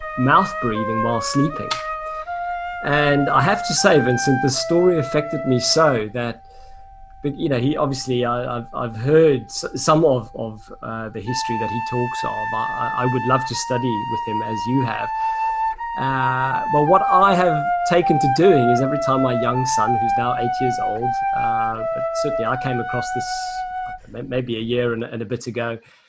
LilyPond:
\new Staff \with { instrumentName = "flute" } { \time 4/4 \tempo 4 = 80 dis''4 c''8 cis''8 dis''4 f''4~ | f''4 g''4 e''2 | g''1~ | g''2. a''4~ |
a''2 ais''2 | a''4 ais''4 a''8 g''8 f''4 | g''8 f''8 e''4 a''8 g''8 fis''4 | g''4 e''4 fis''2 | }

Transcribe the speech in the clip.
mouth breathing while sleeping. And I have to say, Vincent, the story affected me so that, but you know, he obviously I, have I've heard some of of uh, the history that he talks of. I, I would love to study with him as you have. Uh, well, what I have taken to doing is every time my young son, who's now eight years old, uh, but certainly I came across this maybe a year and, and, a bit ago,